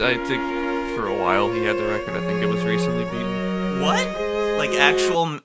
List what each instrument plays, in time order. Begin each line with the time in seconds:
0.00 cello A#3, viola C#4, violin F4 A#4
1.02 viola F4, violin A#4 C#5
1.52 violin C5
2.06 cello F3, viola G#4, violin C#5
3.07 cello F#3, viola A#4, violin D#5
4.14 cello G#3, viola G#4, violin C5
4.67 viola F#4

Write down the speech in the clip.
I think for a while he had the record. I think it was recently beaten. what? Like actual,